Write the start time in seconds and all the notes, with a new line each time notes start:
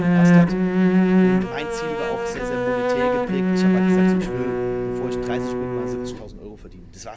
0.00 F3
0.48 F#3
1.41 A#3
2.37 B3
3.27 F#3
4.25 B2